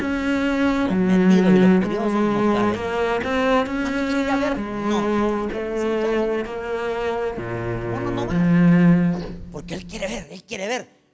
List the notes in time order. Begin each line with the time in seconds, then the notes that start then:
0.00 C#4
0.89 F#3
1.83 G#3
2.74 A#3
3.23 C4
3.66 C#4
4.56 G#3
5.53 A3
6.44 A#3
7.37 A#2
8.29 F3